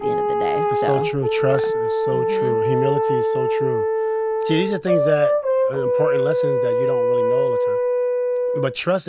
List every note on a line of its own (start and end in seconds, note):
0.00 1.17 G#4
1.21 4.85 A4
4.85 5.43 D5
5.43 5.73 C5
5.74 8.77 B4